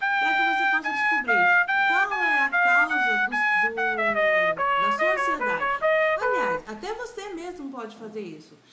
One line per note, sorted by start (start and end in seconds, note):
0.00 0.83 G5
0.83 1.24 G#5
1.27 1.67 F5
1.67 2.08 G5
2.10 2.51 G#5
2.51 2.89 F5
2.89 3.30 F#5
3.30 3.72 G#5
3.76 3.97 F#5
3.97 4.14 E5
4.14 4.56 D#5
4.57 4.98 C#5
4.98 5.16 D#5
5.16 5.37 C#5
5.39 5.59 B4
5.59 5.79 C#5
5.81 6.21 D#5
6.21 6.62 B4